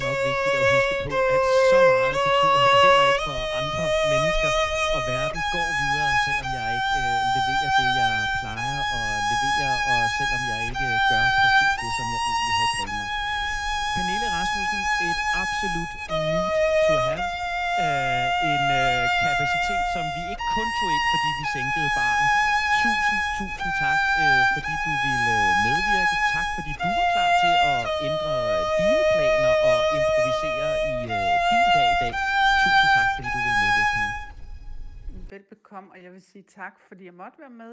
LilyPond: \new Staff \with { instrumentName = "violin" } { \time 4/4 \tempo 4 = 56 cis''4 c''4 cis''4 dis''4~ | dis''4 gis''4 g''2 | gis''2 g''4 ais''4 | gis''2. dis''4 |
f''2. ais''4 | gis''2 g''4 gis''4~ | gis''4 f''4 dis''2~ | dis''4 f''4 g''4 gis''4 | }